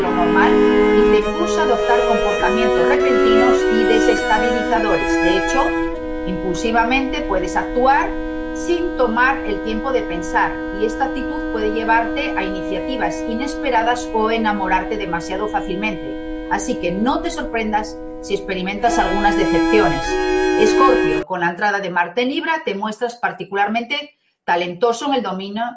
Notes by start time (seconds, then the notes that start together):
0.00 G#3 B3 D#4 G#4
1.22 G#4 B4 D#5
1.79 A#3
2.41 B3 F#4
3.00 C#4 E5
3.58 D#4 F#5
4.16 B3 D#4
4.73 E4 G#5
5.92 B3 D#4 F#5
18.85 E4 G#5
20.04 D#4 F#4